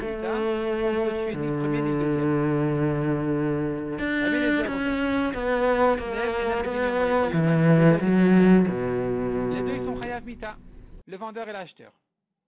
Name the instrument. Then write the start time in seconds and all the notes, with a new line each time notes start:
cello
0.00 A3
1.33 D3
3.98 D4
4.66 C#4
5.34 B3
5.98 A#3
6.65 B3
7.32 E3
8.00 F#3
8.68 B2